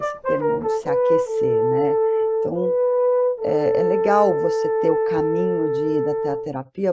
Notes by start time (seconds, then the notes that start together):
0.00 D5
0.23 C5
0.40 A#4
0.62 A4
0.85 B4
1.26 A4
2.54 B4
3.37 A4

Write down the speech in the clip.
esse termo de se aquecer, né? Então, é, é, legal você ter o caminho de ir até a terapia,